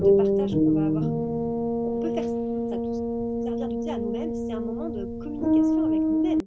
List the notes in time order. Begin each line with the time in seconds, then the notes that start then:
0.00 G3
0.51 D#3
0.99 A#3
5.41 D#4